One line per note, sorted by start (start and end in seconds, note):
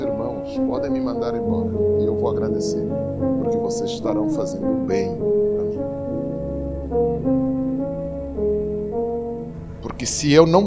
0.00 0.55 C#4
0.55 0.69 C4
0.73 0.87 C#4
0.87 1.14 C4
1.14 1.71 A#3
1.73 2.88 G#3
2.88 3.17 C#4
3.19 3.43 C4
3.43 4.00 A#3
4.04 4.31 D#4
4.31 4.60 C#4
4.62 4.89 C4
4.89 5.18 A#3
5.19 5.75 G#3
5.75 6.90 C#4
6.91 7.20 A#3
7.24 7.78 C4
7.78 8.35 C#4
8.35 8.92 G#3
8.92 9.49 A#3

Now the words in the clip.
irmãos, podem me mandar embora e eu vou agradecer, porque vocês estarão fazendo o bem para mim. Porque se eu não